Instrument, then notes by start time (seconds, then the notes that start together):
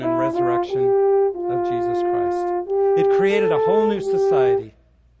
horn
0.01 E4
0.33 F4
0.69 G4
1.34 F4
2.66 G4
3.29 A4
3.96 G4